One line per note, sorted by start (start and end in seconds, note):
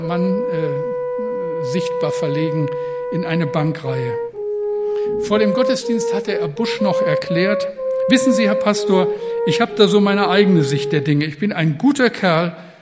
0.00 3.83 B4
3.83 4.32 A#4
4.33 5.30 G#4
5.32 5.80 C5
5.81 6.25 A#4
6.25 6.49 G#4
6.55 6.78 A#4
6.78 7.24 C5
7.24 7.72 C#5
7.76 8.70 C5
8.70 9.18 G#4
9.18 9.66 A#4
9.68 11.13 G#4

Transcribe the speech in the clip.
Mann äh, sichtbar verlegen in eine Bankreihe. Vor dem Gottesdienst hatte er Busch noch erklärt, wissen Sie, Herr Pastor, ich habe da so meine eigene Sicht der Dinge. Ich bin ein guter Kerl,